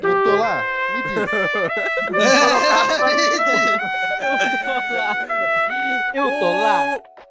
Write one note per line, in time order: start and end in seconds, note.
0.03 0.42 G4
0.42 1.26 C5
1.26 1.68 D5
1.68 2.10 E5
2.12 2.53 D5
2.53 2.95 C5
2.97 3.38 D5
3.38 3.78 E5
3.78 4.21 F#5
4.21 4.63 G5
4.63 5.26 F#5
5.28 5.69 E5
5.69 6.12 F#5
6.15 6.96 G#5